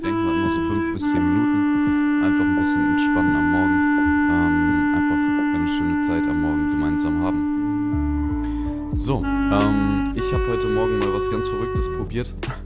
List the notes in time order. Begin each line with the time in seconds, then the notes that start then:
0.00 E4
0.97 D4
9.19 C#4
10.14 F#4